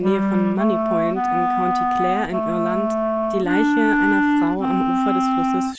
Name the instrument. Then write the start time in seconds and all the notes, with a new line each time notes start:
clarinet
0.00 G3
0.57 A3
1.14 B3
2.30 A3
3.44 D4
4.58 C4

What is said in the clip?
Nähe von Moneypoint im County Clare in Irland die Leiche einer Frau am Ufer des Flusses